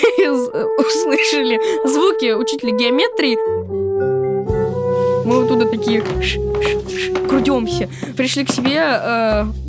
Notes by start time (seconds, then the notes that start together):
0.00 B4
0.50 A4
2.61 B4
3.12 A4
3.68 G4
4.46 A4
4.71 B4
5.24 A4
5.76 G#4
6.03 F#4
6.30 G#4
6.84 F#4
7.62 F4